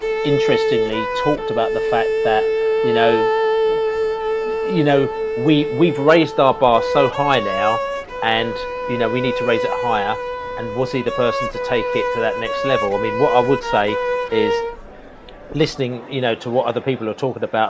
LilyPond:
\new Staff \with { instrumentName = "violin" } { \time 4/4 \tempo 4 = 130 a'2 b'4 a'4~ | a'1~ | a'1~ | a'2~ a'8 b'4 cis''8~ |
cis''4. b'2~ b'8~ | b'1 | cis''4 b'2 cis''4 | b'4. ais'8 b'4 ais'4 | }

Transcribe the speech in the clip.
interestingly, talked about the fact that you know, you know, we we've raised our bar so high now, and you know we need to raise it higher. And was he the person to take it to that next level? I mean, what I would say is listening, you know, to what other people are talking about.